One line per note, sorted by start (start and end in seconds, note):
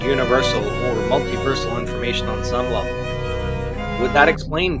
0.00 0.62 B3
0.00 3.75 F#4
0.00 0.62 B4
0.00 0.60 D5
0.60 1.85 A#3
0.60 0.93 C#5
0.60 1.85 F#5
0.93 1.24 B4
1.24 1.86 C#5
1.85 3.10 B3
1.85 4.35 B4
1.85 3.76 D#5
3.11 3.73 A#3
3.75 4.35 G#3
3.75 4.35 G#4
3.75 4.35 F5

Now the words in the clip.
universal or multiversal information on some level? Would that explain